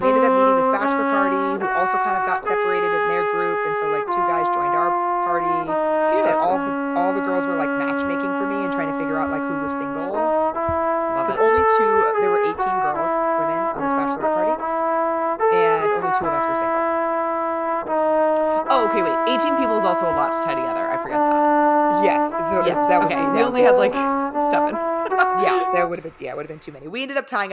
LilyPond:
\new Staff \with { instrumentName = "trombone" } { \time 4/4 \tempo 4 = 74 c'4 cis'4 fis'4 gis'4~ | gis'4 f'2 dis'4 | cis'1~ | cis'8 dis'8 e'4 a'4 gis'8 fis'8 |
e'4 cis'8 dis'8 e'4 a'8 gis'16 fis'16 | e'2 dis'4 e'4~ | e'2 d'4. e'8 | d'8 cis'8 b8 cis'8 d'8 e'8 fis'4 | }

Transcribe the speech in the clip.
We ended up meeting this bachelor party who also kind of got separated in their group. And so like two guys joined our party. Cute. And all the all the girls were like matchmaking for me and trying to figure out like who was single. Love because it. only two there were 18 girls women on this bachelorette party and only two of us were single oh, okay. Wait. 18 people is also a lot to tie together. I forget that. yes so Yes. that would okay. be- we that would only be- had like seven. yeah there would have been yeah would have been too many we ended up tying